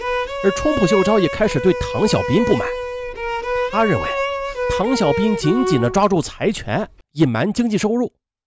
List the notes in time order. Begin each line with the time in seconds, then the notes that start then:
0.00 B4
0.26 C#5
1.43 B4
3.15 A#4
3.42 B4
3.70 C#5
4.55 B4
4.84 A#4
5.41 F#4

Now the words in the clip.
而冲浦秀昭也开始对唐小斌不满。他认为唐小斌紧紧地抓住财权，隐瞒经济收入，